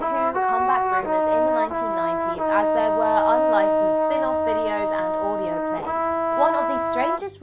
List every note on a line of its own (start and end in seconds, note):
0.00 0.34 E4
0.34 1.03 F#4
1.04 1.69 D#4
1.69 2.37 E4
2.37 5.82 D#4
5.85 7.20 E4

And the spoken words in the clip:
Who comeback rumours in the 1990s as there were unlicensed spin off videos and audio plays. One of the strangest